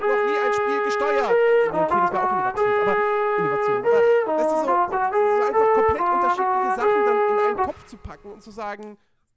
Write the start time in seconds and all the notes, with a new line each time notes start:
0.00 G#4
1.27 A#4
1.72 D#4
1.90 F4
2.12 F#4
2.56 G#4
3.83 A#4
4.26 D#4
4.67 F4
4.91 F#4
5.12 G#4
5.52 A4
5.98 F4
6.37 F#4
6.81 G#4
7.57 F#4